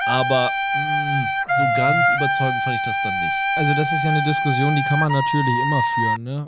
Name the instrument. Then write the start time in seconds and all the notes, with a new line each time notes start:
trumpet
0.00 G5
1.48 F5
2.18 G5
5.08 A#5